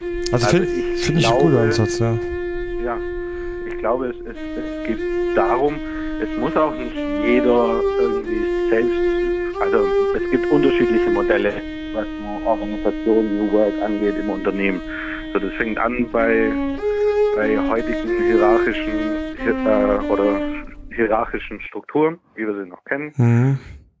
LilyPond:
\new Staff \with { instrumentName = "viola" } { \time 4/4 \tempo 4 = 93 f'1~ | f'2~ f'8. dis'4 f'16~ | f'8. dis'2 d'4 g'16~ | g'8. f'2 g'4 f'16~ |
f'4.~ f'16 dis'2~ dis'16~ | dis'1~ | dis'4 cis'4 gis'4 cis'8 dis'8 | f'4 dis'4 c'4 d'4 | }